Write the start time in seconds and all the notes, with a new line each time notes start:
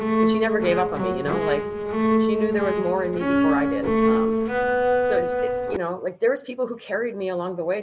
0.00 A3
0.65 G#3
0.97 F#3
1.31 G#3
1.92 A3
2.55 G#3
3.19 C#4
3.86 A3
4.47 B3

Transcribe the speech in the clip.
but she never gave up on me, you know, like she knew there was more in me before I did. Um, so it's, it, you know, like there was people who carried me along the way